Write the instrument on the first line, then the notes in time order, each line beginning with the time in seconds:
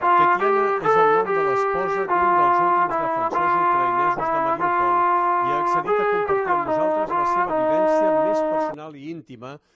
trombone
0.01 F4
0.39 G4
0.83 A4
1.25 G4
2.09 F4
2.90 E4
3.33 F4
4.19 E4
4.59 F4
5.87 G#4
6.26 G4
6.46 F4
6.66 D#4
7.09 F4
7.48 D#4